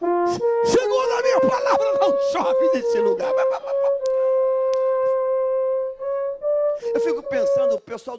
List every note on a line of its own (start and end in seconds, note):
0.01 0.39 F4
0.39 0.79 A#4
0.81 1.01 G#4
1.02 1.21 A#4
1.21 1.57 C5
1.57 2.37 C#5
2.41 2.81 C5
2.81 3.19 A#4
3.19 3.59 C5
3.60 4.00 C#5
4.00 5.98 C5
5.98 6.38 C#5
6.41 6.81 D5
6.82 7.22 A#4
7.23 7.78 C#5